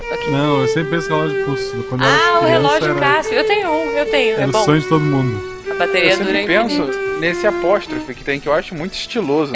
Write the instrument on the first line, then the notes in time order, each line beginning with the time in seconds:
violin
0.00 A#4
0.43 A4
0.79 G4
2.02 A4
2.82 F4
2.99 G4
3.23 A4
3.64 A#4
4.05 A4
4.43 F#4
5.64 G4
6.04 F4
6.23 D#4
6.46 F4
6.66 D4
6.86 G4
7.25 F4
7.86 D#4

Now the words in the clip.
Ok. Não, eu sempre penso em relógio de pulso. Quando eu Ah, o relógio era, Cássio. Eu tenho um, eu tenho. era é o bom. sonho de todo mundo. A bateria eu dura penso infinito. nesse apóstrofe que tem, que eu acho muito estiloso.